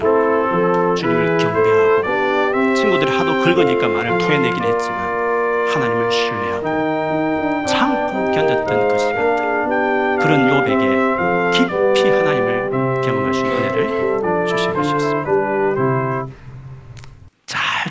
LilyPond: <<
  \new Staff \with { instrumentName = "trumpet" } { \time 4/4 \tempo 4 = 118 a'2 b'4 c''4 | d''4 e''4 g''4 f''4~ | f''4 d''2.~ | d''4 g''2.~ |
g''4 f''2 g''4 | f''4 e''4 f''4 d''4~ | d''4 e''2. | d''4 c''4 b'4 c''4 | }
  \new Staff \with { instrumentName = "horn" } { \time 4/4 e'4 a'4 gis'4 a'4 | g'2. f'4 | a'4 ais'2.~ | ais'2. d''4 |
g'4 c''4 ais'8 gis'8 g'4~ | g'2 a'4 g'4~ | g'2. a'4~ | a'2 g'2 | }
  \new Staff \with { instrumentName = "trombone" } { \time 4/4 c'2 e'2 | d'4 c'2. | f'1~ | f'4 dis'2 d'4 |
dis'2 d'2~ | d'4 c'2 b4~ | b4 c'2. | d'8 e'8 f'8 e'8 d'4 e'4 | }
  \new Staff \with { instrumentName = "tuba" } { \time 4/4 a4 f4 e4 a4 | b4 c'2 a4 | f4 ais2.~ | ais4 dis4 dis'8 d'8 c'8 b8 |
c'8 ais8 gis4 ais4 b4~ | b4 c'4 f4 g4~ | g4 c4 c'8 b8 a8 g8 | f4 d4 g4 c4 | }
>>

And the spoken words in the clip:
않고 주님을 경배하고 친구들이 하도 긁으니까 말을 토해내긴 했지만 하나님을 신뢰하고 참고 견뎠던 그 시간들. 그런 요백에 깊이 하나님을 경험할 수 있는 은혜를 주신 것이었습니다. 잘